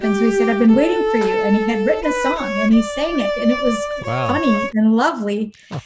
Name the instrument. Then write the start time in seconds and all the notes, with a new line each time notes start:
violin
0.01 G4
0.68 A4
2.02 B4
2.37 C#5
2.72 D5
4.03 C#5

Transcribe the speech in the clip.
And so he said, I've been waiting for you. And he had written a song and he sang it. And it was wow. funny and lovely.